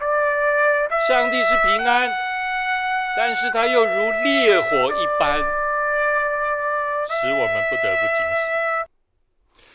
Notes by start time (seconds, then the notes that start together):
0.00 D5
0.90 E5
1.78 F#5
3.56 E5
4.89 D5
7.09 E5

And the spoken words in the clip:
上帝是平安，但是他又如烈火一般。使我们不得不警醒。